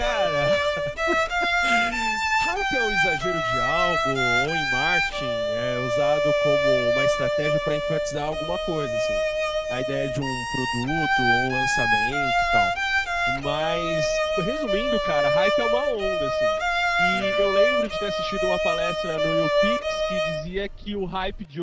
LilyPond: \new Staff \with { instrumentName = "violin" } { \time 4/4 \tempo 4 = 94 d''4. e''8 f''4 a''4 | g''4 e''4. f''8 g''4 | d''1~ | d''4 dis''2. |
ais''4 g''4 gis''4 f''4 | g''8 f''8 dis''2 d''4~ | d''4 dis''4 f''4 d''4 | dis''2 d''4 dis''4 | }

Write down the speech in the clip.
Cara, hype é o exagero de algo, ou em marketing é usado como uma estratégia para enfatizar alguma coisa, assim. A ideia de um produto, um lançamento e tal. Mas, resumindo, cara, hype é uma onda, assim. E Uhum. eu lembro de ter assistido uma palestra no YouPix que dizia que o hype de